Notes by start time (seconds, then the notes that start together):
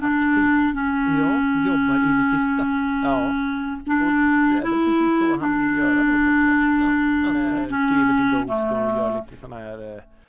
0.00 D4
0.73 C#4
3.86 D4
4.62 E4
5.39 D4
7.69 C#4
8.46 A3